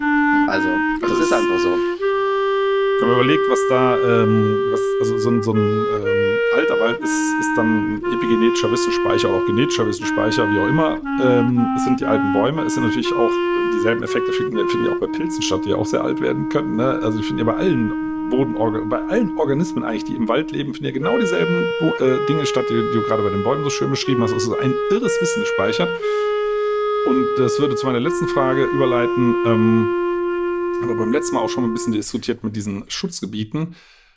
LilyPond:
\new Staff \with { instrumentName = "clarinet" } { \time 4/4 \tempo 4 = 60 d'8 dis'8 f'4 g'2~ | g'4. gis'8 ais'4 dis'4 | f'2 dis'4 cis'8 c'8 | cis'8 dis'8 f'4 fis'8 f'8 dis'4~ |
dis'1~ | dis'4 ais'4 gis'2 | fis'8 gis'8 ais'4 gis'2 | f'1 | }